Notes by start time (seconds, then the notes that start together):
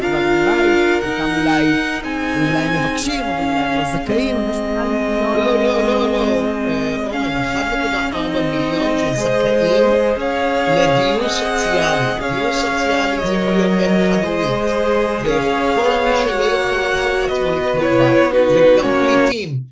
0.00 D4 F4 A#4 F5
1.00 D#4 F#5
2.03 C4 G#4 G#5
3.01 C#4
3.07 F5
4.05 G#3 C4 D#5
7.10 C#4 F5
8.11 C4 D#4 D#5
9.16 G#3 G#4 C5
10.16 C#4 C#5 F5
11.15 C4 D#5 F#5
12.19 C#4 C#5 F5
13.18 F#3 D#5
13.24 A#4
14.23 G#3 G#4 C5
15.26 C#4 C#5 F5
15.78 B3
16.26 A#3 F#4 F#5
17.27 B3 B4 D#5
17.80 E4 C#5
18.31 D#4 F#4 B4
18.81 A#3 C#4 C#5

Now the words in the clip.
כבר עם בית, חלקם אולי, אה, אולי הם מבקשים, אבל אולי הם לא זכאים, אבל יש מעל מיליון... לא, לא, לא, לא, אה, אורן, 1.4 מיליון זה זכאים לדיור סוציאלי. דיור סוציאלי זה יכול להיות אם חד-הורית. זה יכול, כל מי שלא יכול להרשות לעצמו לקנות בית. זה גם פליטים,